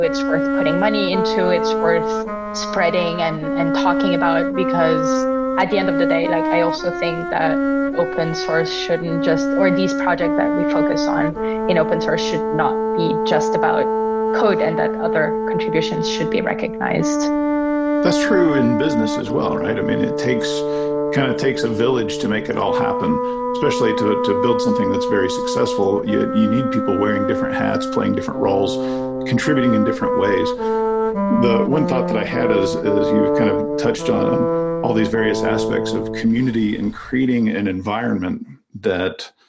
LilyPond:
\new Staff \with { instrumentName = "bassoon" } { \time 4/4 \tempo 4 = 53 cis'4 a4 gis4 cis'4 | c'4 cis'8 dis'8 f'8 cis'8 fis'4 | cis'4 d'4 a2~ | a2. d'4~ |
d'4 d2. | b2. c'4~ | c'4 c4 c'8 b8 a8 g8 | f8 e8 d4 e4 a,4 | }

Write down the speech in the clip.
it's worth putting money into, it's worth spreading and and talking about because at the end of the day, like I also think that open source shouldn't just or these projects that we focus on in open source should not be just about code and that other contributions should be recognized. That's true in business as well, right? I mean, it takes kind of takes a village to make it all happen, especially to, to build something that's very successful. You, you need people wearing different hats, playing different roles, contributing in different ways. The one thought that I had is, is you've kind of touched on all these various aspects of community and creating an environment that